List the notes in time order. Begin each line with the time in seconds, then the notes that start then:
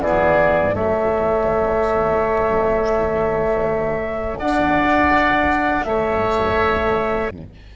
0.00 E3 B3 G#4 D5
0.73 A3 A4 C#5 E5
4.38 D4 D5 F#5
5.84 A3 C#5 E5